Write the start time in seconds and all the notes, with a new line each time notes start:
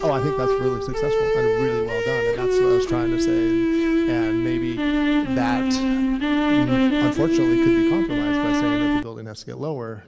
0.00 G4
0.93 A4
1.89 A#4
2.38 F#4
2.88 E4
4.77 D4
5.24 C4
6.20 D4
6.67 C4
6.90 D4
7.15 E4
8.09 D4